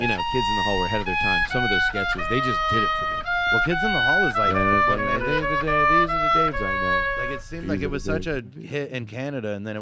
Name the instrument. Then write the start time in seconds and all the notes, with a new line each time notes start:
oboe
0.00 G#5
0.17 A#5
1.05 G#5
1.49 F#5
1.93 F5
2.17 D#5
3.24 F5
3.70 F#5
4.34 E5
4.53 D5
4.96 C#5
5.19 B4
5.41 C#5
5.66 D5
6.07 E5
6.52 C#5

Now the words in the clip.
You know, Kids in the Hall were ahead of their time. Some of those sketches, they just did it for me. Well, Kids in the Hall is like Then what made they- it. the day- these are the Daves I know. Like it seemed These like it was such a hit in Canada, and then it